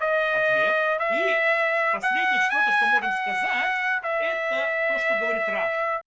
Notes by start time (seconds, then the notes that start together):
0.00 D#5
0.99 E5
2.02 F#5
2.50 G#5
3.01 F#5
4.03 E5